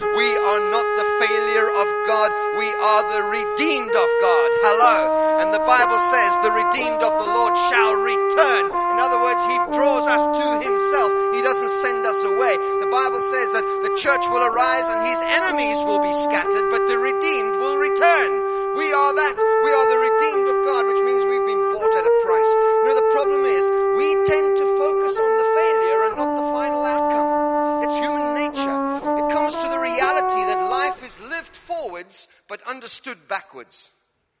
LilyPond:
\new Staff \with { instrumentName = "trombone" } { \time 4/4 \tempo 4 = 62 gis'1 | ais'4 dis'4 f'4 dis'8 f'8 | g'4 f'4 d'4 g'4~ | g'2~ g'8 f'8 e'4 |
d'4 g'2. | a'4 g'4. a'16 ais'16 a'4 | g'2 a'4 d'4~ | d'4. cis'8 d'8 e'8 fis'4 | }